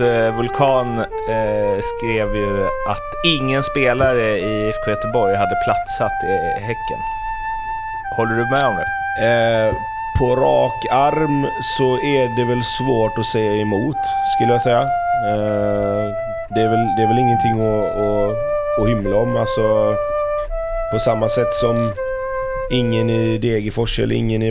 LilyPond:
\new Staff \with { instrumentName = "flute" } { \time 4/4 \tempo 4 = 82 g'4. a'8 ais'4 c''4 | d''2 dis''4 f''4 | g''4 a''2 g''4~ | g''4 a''2.~ |
a''2. g''4 | f''4 e''4. f''8 g''4 | e''4 d''4 c''4 d''4 | e''4 d''4 c''4 b'4 | }